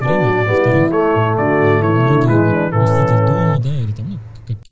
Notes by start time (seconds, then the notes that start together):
0.00 B3 D4 F#4 D5
0.25 F#3
0.45 G3 B3 E4
0.71 E3
0.91 A3 C#5
1.14 A2
1.37 D3 F#4 D5
1.80 E3 E4 C#5
2.07 D3
2.28 E3 G#3 B4
2.50 D4
2.71 A2 E3 C#4 A4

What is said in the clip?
время, а во-вторых, а, многие вот, ну, сидя дома, да, или там, ну, как,